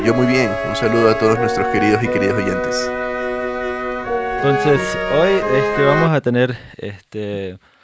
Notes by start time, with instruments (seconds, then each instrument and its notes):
0.00 tuba C#4, cello G#4, trumpet C#5, flute E5
1.34 tuba A#3, cello F#4, flute F#5
2.03 tuba B3, trumpet B4, flute D#5
4.04 tuba A#3, trumpet C#5, flute F#5
4.38 tuba G#3, cello G#4
4.73 tuba F#3, cello A#4, flute D#5
5.40 tuba G#3, cello G#4, trumpet C5
5.74 cello F#4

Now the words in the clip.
Yo muy bien. Un saludo a todos nuestros queridos y queridos oyentes. Entonces, hoy este, vamos a tener este,